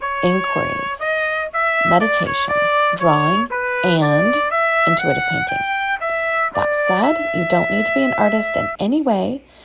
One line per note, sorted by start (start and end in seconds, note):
0.00 0.99 C#5
0.99 1.49 D#5
1.53 2.00 E5
2.00 2.25 D5
2.25 2.48 C#5
2.48 2.98 D5
2.98 3.48 C#5
3.50 4.00 B4
4.01 4.50 D5
4.50 4.98 E5
4.98 5.48 F#5
5.48 5.98 G5
6.00 6.50 E5
6.54 7.02 D5
7.02 8.75 E5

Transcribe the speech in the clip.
inquiries, meditation, drawing, and intuitive painting. That said, you don't need to be an artist in any way.